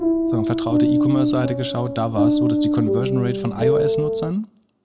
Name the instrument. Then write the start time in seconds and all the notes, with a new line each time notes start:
tuba
0.00 E4
0.69 D4
1.40 C#4
2.15 D4
2.85 G3
3.59 A3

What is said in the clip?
sagen, vertraute E-Commerce-Seite geschaut, da war es so, dass die Conversion Rate von iOS-Nutzern,